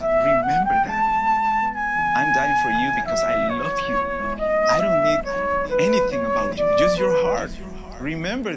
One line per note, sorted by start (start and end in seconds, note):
0.00 0.42 E5
0.42 0.64 F#5
0.64 0.86 G5
0.87 1.74 A5
1.74 3.05 G#5
3.05 3.49 E5
3.49 4.36 C#5
4.37 4.79 D#5
4.79 5.22 E5
5.24 5.68 C#5
5.69 6.10 B4
6.10 6.54 C#5
6.57 6.97 D5
6.97 7.41 B4